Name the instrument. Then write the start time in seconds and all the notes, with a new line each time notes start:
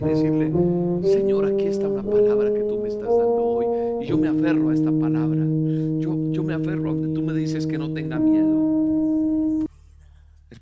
tuba
0.00 D#3
0.53 F3
1.02 G3
2.06 G#3
3.05 A#3
4.08 D#3
8.14 D#4